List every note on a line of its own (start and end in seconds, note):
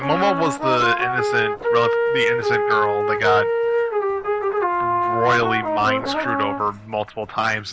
0.00 0.59 C#4
0.59 0.80 D#4
0.80 0.99 F4
0.99 1.17 F#4
1.17 1.57 G#4
1.63 2.41 A#4
2.41 3.22 G#4
3.22 3.91 A#4
3.91 4.01 G#4
4.01 4.21 G4
4.24 4.41 G#4
4.41 4.51 G4
4.52 4.61 G#4
4.61 5.42 F4
5.43 5.63 F#4
5.63 5.82 D#4
5.82 6.02 C4
6.04 6.13 C#4
6.13 6.23 D#4
6.23 6.63 C#4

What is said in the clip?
Momo was the innocent, rel- the innocent girl that got royally mind screwed over multiple times